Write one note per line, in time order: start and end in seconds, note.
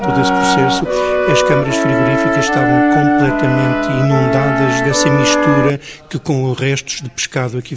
0.00 0.82 F#3
0.00 0.85 C#4
0.00 0.81 A#4
0.00 0.81 F#5
0.83 1.64 B3
0.83 1.65 F#4
0.83 1.63 B4
0.83 1.66 D5
1.63 2.45 C#4
1.63 2.45 E4
1.63 3.25 A4
1.63 2.45 E5
2.45 4.07 D4
2.45 3.26 D4
2.45 3.27 F#5
3.26 4.07 G#3
3.26 4.07 B4
3.26 4.89 E5
4.08 4.89 A3
4.08 4.90 C#4
4.08 5.27 A4
4.89 5.70 B3
4.89 5.70 D4
4.89 5.70 D5
5.27 5.68 G#4